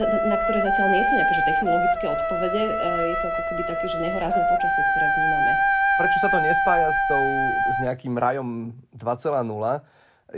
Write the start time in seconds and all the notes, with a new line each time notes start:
0.00 E5
0.64 G5
1.64 F5
1.94 E5
4.28 F5
4.58 G5